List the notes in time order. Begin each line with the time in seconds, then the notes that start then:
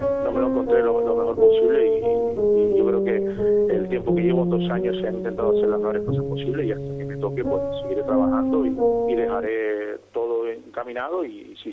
0.00 C#4
0.33 C4
0.66 A#3
1.37 A3
2.02 A#3
2.36 G#3
2.69 G3
3.37 G#3
3.69 F#3
4.07 F3
4.73 F#3
5.39 G#3
6.07 C#3
7.43 C#4
8.09 C4
8.78 A#3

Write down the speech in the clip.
no me lo encontré lo, mejor posible y, y, yo creo que el tiempo que llevo en dos años se han intentado hacer las mejores cosas posibles y hasta que me toque pues seguiré trabajando y, y dejaré todo encaminado y si